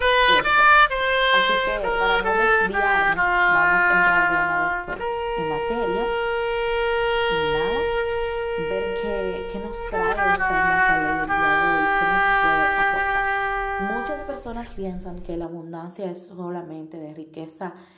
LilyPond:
\new Staff \with { instrumentName = "oboe" } { \time 4/4 \tempo 4 = 133 b'4 d''4 c''2 | ais'4 a'4 g'4 f'4~ | f'2. ais'4~ | ais'1~ |
ais'1~ | ais'2 a'8 g'8 fis'4~ | fis'4 g'2.~ | g'1 | }